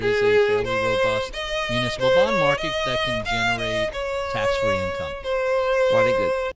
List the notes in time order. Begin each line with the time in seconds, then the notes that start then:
0.01 G#4
0.64 C5
1.33 D#5
1.99 C5
2.26 C#5
2.57 D#5
3.25 F5
3.58 D#5
3.92 C#5
5.23 C5